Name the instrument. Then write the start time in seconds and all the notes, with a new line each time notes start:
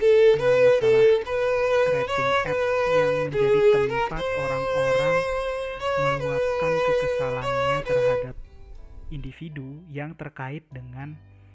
violin
0.00 A4
0.39 B4
0.81 A4
1.25 B4
2.07 C#5
2.45 B4
3.32 G#4
3.89 A#4
4.17 C5
5.79 C#5
6.19 B4
7.41 C#5
7.85 B4